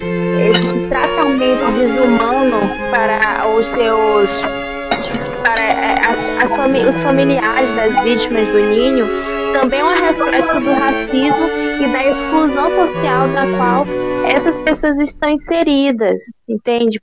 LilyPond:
<<
  \new Staff \with { instrumentName = "violin" } { \time 4/4 \tempo 4 = 130 c''2 cis''4 dis''8 f''16 fis''16 | f''4 gis''2 f''4~ | f''1 | fis''2 gis''2 |
fis''2 gis''4 e''4~ | e''4 fis''4 gis''4 g''4 | fis''2. d''4 | cis''2 b'2 | }
  \new Staff \with { instrumentName = "violin" } { \time 4/4 a'2 ais'4 gis'4~ | gis'2 c''4 cis''4~ | cis''1~ | cis''4 b'4. a'8 b'8 gis'8 |
cis''4 b'8 a'8 gis'2 | cis''4 b'2 cis''4 | a'4. b'8 cis''4 b'4~ | b'4 ais'4 fis'2 | }
  \new Staff \with { instrumentName = "viola" } { \time 4/4 f'2. dis'4 | cis'4 dis'4 gis'2~ | gis'1 | cis'4 dis'4 e'2~ |
e'4 dis'2 e'8 fis'8 | gis'4 fis'4 e'2 | d'2 cis'4 fis'4 | g'4 fis'8 e'8 d'2 | }
  \new Staff \with { instrumentName = "cello" } { \time 4/4 f2 ais4 c'4 | cis'4 c'4 gis4 cis'4~ | cis'2. b4 | ais4 a4 gis8 fis8 e4 |
a4 b4 c'4 cis'4~ | cis'4 dis'4 e'4 a4 | d'2 ais4 b4 | e4 fis4 b,2 | }
>>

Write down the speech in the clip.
esse tratamento desumano para os seus para é, as, as fami os familiares das vítimas do ninho também é um reflexo do racismo e da exclusão social da qual essas pessoas estão inseridas, entende?